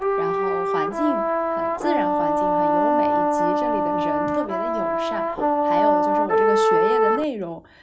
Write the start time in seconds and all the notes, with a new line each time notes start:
0.00 G4
0.90 E4
1.81 D4
4.48 E4
5.40 D4
6.29 A4